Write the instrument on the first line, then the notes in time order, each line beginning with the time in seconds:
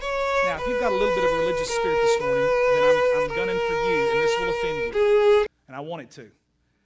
violin
0.00 C#5
0.58 B4
1.67 A#4
2.20 B4
3.28 A#4
4.93 G#4